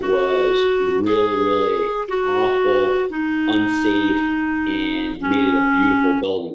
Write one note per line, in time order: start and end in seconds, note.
0.00 1.04 F#4
1.04 2.07 G#4
2.08 3.09 F#4
3.09 5.16 D#4
5.20 6.24 C#4